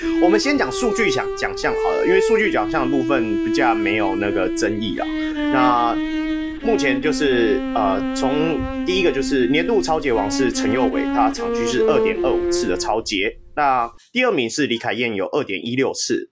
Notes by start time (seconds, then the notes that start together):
0.02 E4
0.42 G4
1.63 A4
2.43 E4
4.98 D#4
5.34 D4
5.76 D#4
6.62 C#4
7.01 C4
10.12 C#4
10.53 C4
10.93 C#4
11.37 A#3
11.77 A3
12.15 F3